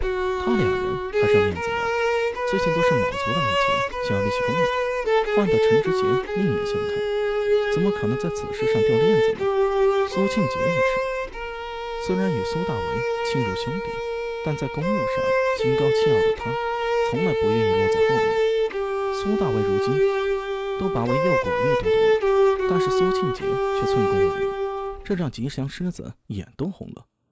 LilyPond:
\new Staff \with { instrumentName = "violin" } { \time 4/4 \tempo 4 = 77 fis'4. gis'8 ais'4 b'4 | cis''4 b'4. a'16 gis'16 a'8 fis'8 | gis'2. a'4 | g'4 c''4. ais'4.~ |
ais'2. c''4 | a'4 ais'4 a'2 | g'2. c''8 b'8 | a'8 g'8 fis'4 g'2 | }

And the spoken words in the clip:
他俩人还是要面子的，最近都是卯足了力气想要立起功劳，换得陈知节另眼相看，怎么可能在此事上掉链子呢？苏庆杰也是，虽然与苏大为亲如兄弟，但在公务上心高气傲的他，从来不愿意落在后面。苏大为如今都拔为右果一都督了，但是苏庆杰却寸功未立，这让吉祥狮子眼都红了。